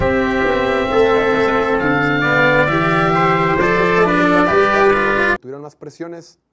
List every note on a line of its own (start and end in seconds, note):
0.00 0.43 C4
0.00 2.22 C4
0.00 0.89 G4
0.00 1.78 E5
0.43 0.88 B3
0.91 1.80 A3
0.91 2.21 A4
1.79 2.67 D3
1.79 2.66 F5
2.21 2.68 B3
2.21 3.10 D5
2.66 3.57 E3
2.66 3.58 G4
2.66 3.56 E5
3.15 4.04 C5
3.58 4.48 F3
3.58 4.05 A4
3.58 5.36 D5
4.05 4.46 D4
4.05 4.23 B4
4.23 4.46 A4
4.46 5.36 G3
4.46 4.91 G4
4.46 5.36 B4
4.93 5.36 F4